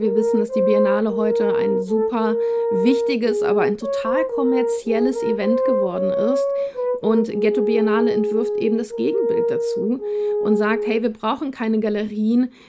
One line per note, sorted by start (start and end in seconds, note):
0.00 0.48 A#4
0.48 1.02 C5
1.06 1.87 A#4
1.87 2.13 A4
2.13 3.21 A#4
3.22 3.76 G#4
3.80 4.03 C#5
4.03 4.29 C5
4.29 4.83 A#4
4.86 5.12 G#4
5.12 5.38 A#4
5.38 5.90 C5
5.90 6.71 C#5
6.74 7.01 B4
7.02 7.29 A#4
7.29 8.90 G#4
8.90 9.98 A#4
9.98 11.06 G#4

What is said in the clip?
wir wissen, dass die Biennale heute ein super wichtiges, aber ein total kommerzielles Event geworden ist. Und Ghetto Biennale entwirft eben das Gegenbild dazu und sagt, hey, wir brauchen keine Galerien,